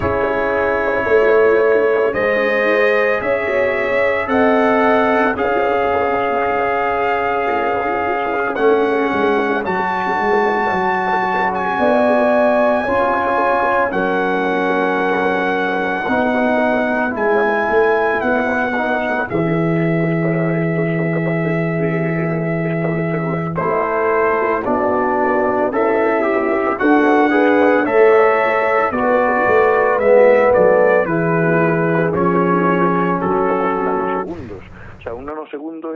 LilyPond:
<<
  \new Staff \with { instrumentName = "trumpet" } { \time 4/4 \tempo 4 = 56 cis''2 dis''4 e''4 | fis''4 f''2. | fis''4 a''4.~ a''16 gis''4~ gis''16~ | gis''4 fis''2. |
gis''4 fis''4 e''2~ | e''2 c''4 d''4 | e''4 fis''4 e''4 d''4 | e''8 d''8 b'4 cis''4 a'4 | }
  \new Staff \with { instrumentName = "horn" } { \time 4/4 gis'4 cis''4 c''4 cis''4 | dis''4 cis''2.~ | cis''2. d''4 | cis''4 ais'2 b'4~ |
b'1~ | b'2 a'4 fis'4 | e'4 a'8 b'8 cis''4 b'4~ | b'8 a'8 gis'2 fis'4 | }
  \new Staff \with { instrumentName = "trombone" } { \time 4/4 e'2 gis'2 | a'4 gis'2. | cis'4 fis'2. | f'4 cis'2 dis'4 |
e'4. dis'8 gis'2~ | gis'2 e'4 d'4 | a'8 g'8 fis'8 gis'8 a'4 fis'4 | b4 e'4 cis'2 | }
  \new Staff \with { instrumentName = "tuba" } { \time 4/4 cis'4 a4 gis4 cis'4 | c'4 cis'2. | a8 gis8 fis8 gis8 fis4 b4 | cis'4 fis2 b4 |
gis8 a8 b4 e2~ | e2 a4 b4 | cis'4 d'4 a4 b8 a8 | gis8 fis8 e4 f4 fis4 | }
>>